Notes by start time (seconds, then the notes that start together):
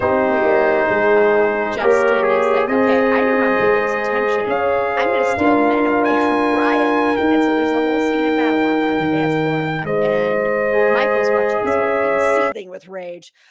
0.00 C4 D#4 G4 C5
0.43 A#3
0.88 G#3 G#4
1.78 A#3 G4 A#4 C#5
2.23 G#4
2.67 C4 G#4 C5 D#5
3.59 G#3
4.46 C#4 C#5 F5
4.94 C5
5.37 D4 F4 A#4
6.04 G#5
7.15 D#4 G5
8.97 D#3
9.83 G#3 C5 D#5
10.72 G#4
11.64 C#4 C#5 E5